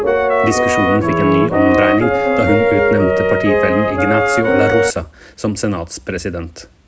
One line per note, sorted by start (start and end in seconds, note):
0.00 0.52 A#3
0.00 1.02 F#4
0.00 0.49 C#5
0.00 0.29 F#5
0.29 0.51 E5
0.51 0.98 B3
0.51 1.02 B4
0.51 1.00 D#5
0.98 1.47 E3
0.98 1.51 E4
0.98 1.50 G#4
0.98 1.49 C#5
1.50 1.99 D#4
1.50 1.99 F#4
1.50 1.99 C5
1.50 2.00 D#5
1.99 2.24 C#4
1.99 2.46 G#4
1.99 3.46 C#5
1.99 2.98 F5
2.24 2.48 C4
2.46 2.70 A#3
2.46 3.43 A#4
2.70 2.95 G#3
2.98 3.47 F#3
2.98 3.96 D#5
3.45 3.94 G#3
3.45 4.42 G#4
3.45 3.93 C5
3.93 4.43 C#4
3.93 4.90 C#5
3.93 4.43 F5
4.42 4.68 C4
4.42 4.90 A#4
4.42 4.90 F#5
4.68 4.90 A#3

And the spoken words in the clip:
Diskusjonen fikk en ny omdreining da hun utnevnte partifellen Ignazio La Russa som senatspresident.